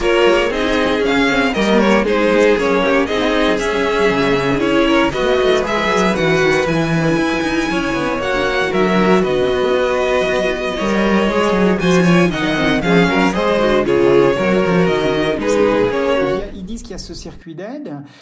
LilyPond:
<<
  \new Staff \with { instrumentName = "violin" } { \time 4/4 \tempo 4 = 117 cis''4 dis''4 f''4 dis''8 cis''8 | c''4 cis''4 dis''4 e''4~ | e''4 cis''4 dis''4 e''4 | fis''4 gis''2. |
fis''4 e''4 dis''2~ | dis''2. gis''4 | fis''4 f''4 dis''4 cis''4~ | cis''4 dis''4 b'4 cis''4 | }
  \new Staff \with { instrumentName = "violin" } { \time 4/4 ais'4 gis'2 ais'4 | gis'4. g'8 gis'2~ | gis'4. ais'8 b'2~ | b'2. cis''4~ |
cis''4 ais'4 b'2~ | b'4 cis''2 c''8 cis''8 | dis''4 gis'8 ais'8 c''4 gis'4 | ais'2 gis'4. fis'8 | }
  \new Staff \with { instrumentName = "viola" } { \time 4/4 f'4 dis'4 cis'8 c'8 ais4 | dis'4 cis'4 dis'4 cis'4~ | cis'4 e'4 fis'4 gis'4 | fis'4 e'2. |
fis'1~ | fis'4 ais'4 gis'4 fis'8 f'8 | dis'8 c'8 cis'4 gis'8 fis'8 f'4 | fis'2 dis'4 cis'4 | }
  \new Staff \with { instrumentName = "cello" } { \time 4/4 ais4 c'4 cis'4 g4 | gis4 ais4 c'4 cis'4 | cis4 cis'4 b8 a8 gis8 fis8 | e8 dis8 e4 e'8 dis'8 cis'8 b8 |
ais4 fis4 b2~ | b4 g4 gis8 fis8 f4 | dis4 f8 fis8 gis4 cis4 | fis8 f8 dis4 gis4 ais4 | }
>>